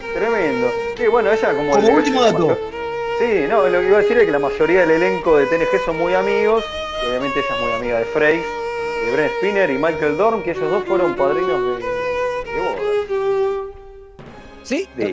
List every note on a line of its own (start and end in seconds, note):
0.00 0.96 A#4
0.96 2.71 A4
2.71 3.34 A#4
3.34 4.59 G#4
4.59 5.23 A#4
5.25 5.89 B4
5.90 6.54 A#4
6.57 7.20 D#5
7.20 7.82 C#5
7.82 10.53 A#4
10.53 10.85 F#4
10.85 11.16 F4
11.16 11.80 F#4
11.80 12.44 B4
12.44 12.76 A#4
12.77 13.08 G#4
13.08 13.72 G4